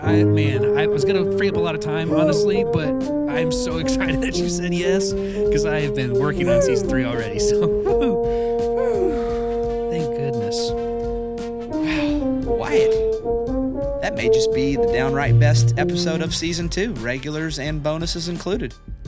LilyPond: \new Staff \with { instrumentName = "tuba" } { \time 4/4 \tempo 4 = 118 gis,4 gis4 g4 gis4 | dis8 gis8 ais8 c'8 d'8 b4 c'8~ | c'8 f4 g4 gis4. | g8 f8 g8 c'8 ais8 gis4 ais8~ |
ais1~ | ais2. dis'8 d'8 | c'8 ais8 a4 ais8 c'8 cis'4 | a4 ais4 ais,4 f4 | }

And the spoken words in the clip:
I man, I was gonna free up a lot of time, honestly, but I'm so excited that you said yes because I have been working on season three already. So, woo, woo. thank goodness. Wow, Wyatt. That may just be the downright best episode of season two, regulars and bonuses included.